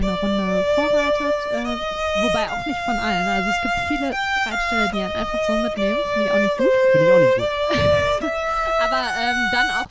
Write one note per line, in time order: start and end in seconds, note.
0.01 1.64 D5
1.64 2.47 D#5
2.48 4.11 F5
4.11 4.51 G5
4.51 4.92 F5
4.92 5.75 D#5
5.77 6.58 D5
6.58 7.38 C5
7.38 8.20 D5
8.21 9.03 E5
9.03 9.85 F#5